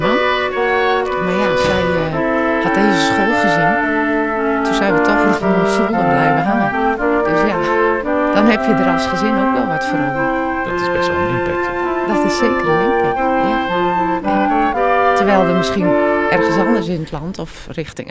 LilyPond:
<<
  \new Staff \with { instrumentName = "flute" } { \time 4/4 \tempo 4 = 114 d''4 fis''4 d''2 | e''4 g''4~ g''16 f''4 e''8.~ | e''4~ e''16 d''4 e''4 f''8.~ | f''16 g''4 d''4 c''4 d''8.~ |
d''16 e''4 c''4 g''4.~ g''16~ | g''16 a''2.~ a''8. | g''2 a''4 g''4 | f''4 e''4 d''4 c''4 | }
  \new Staff \with { instrumentName = "oboe" } { \time 4/4 b'4 cis''4 b'2 | a'1~ | a'8. g'8 f'4 ais'4 a'8.~ | a'16 g'4 f'8 g'8 a'4 g'8.~ |
g'2.~ g'16 c''8.~ | c''2. d''4~ | d''4 c''2 b'8 cis''8 | d''4 c''4 a'2 | }
  \new Staff \with { instrumentName = "clarinet" } { \time 4/4 fis'1 | e'2~ e'16 d'4.~ d'16~ | d'16 cis'4 d'4 g'4 c'8.~ | c'16 ais8 c'8 d'8 dis'8 f'4 d'8.~ |
d'16 c'2~ c'8 d'8 e'8.~ | e'16 f'2.~ f'8.~ | f'4 e'4 f'8 e'8 d'4 | g'2 f'4 e'4 | }
  \new Staff \with { instrumentName = "bassoon" } { \time 4/4 b4 ais4 b2 | c'4 cis'4~ cis'16 d'4 a8.~ | a4~ a16 ais8 a8 g4 f8.~ | f16 g8 a8 ais4 a4 b8.~ |
b16 c'2.~ c'8.~ | c'16 f4.~ f16 f'8 e'8 d'8 c'8 | ais4 c'4 f4 g8 a8 | b4 c'4 d'4 a4 | }
>>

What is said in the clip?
man. Maar ja, zij eh, had deze school gezien. Toen zijn we toch rondom Zwolle blijven hangen. Dus ja, dan heb je er als gezin ook wel wat voor over. Dat is best wel een impact. Ja. Dat, dat is zeker een impact, ja. ja. Terwijl er misschien ergens anders in het land of richting